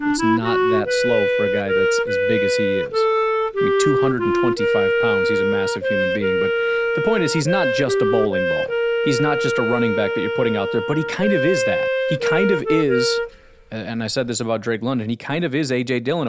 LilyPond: \new Staff \with { instrumentName = "clarinet" } { \time 4/4 \tempo 4 = 145 d'8 e'8 fis'4 b'2 | ais'4 b'2 a'4~ | a'8 g'4. f'4 ais'4~ | ais'2 c''4 ais'4~ |
ais'2 c''4 g'4 | c''4 ais'2.~ | ais'2. c''4~ | c''4. ais'4 a'8 ais'4 | }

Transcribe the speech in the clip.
It's not that slow for a guy that's as big as he is. I mean, 225 pounds, he's a massive human being. But the point is, he's not just a bowling ball. He's not just a running back that you're putting out there, but he kind of is that. He kind of is and I said this about Drake London, he kind of is AJ Dillon.